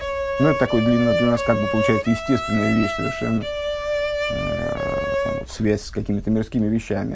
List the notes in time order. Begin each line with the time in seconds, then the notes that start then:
0.00 C#5
0.68 D5
1.36 C#5
2.03 E5
3.42 D5
4.76 C#5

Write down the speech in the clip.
Ну, это такой для, для нас как бы получается естественная вещь совершенно, э, там, вот, связь с какими-то мирскими вещами.